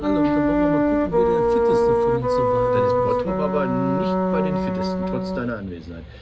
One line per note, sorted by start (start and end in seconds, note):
0.00 1.09 D4
1.11 2.20 A#3
2.20 3.24 B3
3.24 5.42 F#3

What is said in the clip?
alle. Und dann wollen wir mal gucken, wer der fitteste von den Survivors Dann ist Bottrop aber nicht bei den Fittesten, trotz deiner Anwesenheit.